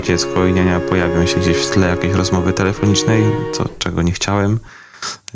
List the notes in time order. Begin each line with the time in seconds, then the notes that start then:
0.00 C#3 F4 G#4 C#5
2.74 D#3 D#4 F#4 A#4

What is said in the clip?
dziecko i niania pojawią się gdzieś w tle jakiejś rozmowy telefonicznej, co, czego nie chciałem.